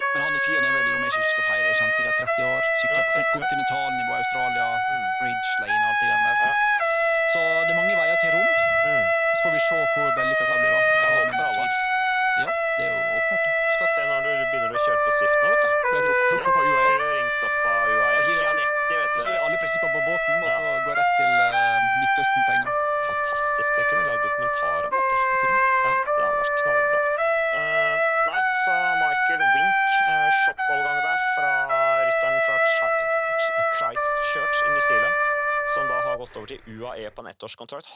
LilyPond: \new Staff \with { instrumentName = "trumpet" } { \time 4/4 \tempo 4 = 53 cis''4 dis''4 e''4 fis''4~ | fis''4 gis''4 e''2~ | e''4 dis''4 fis''4 e''4~ | e''4 d''4 b'8 c''8 d''4~ |
d''4 e''4. f''8 g''4 | d''2 c''4 d''4 | e''4 fis''4 g''4 fis''4 | e''2 d''2 | }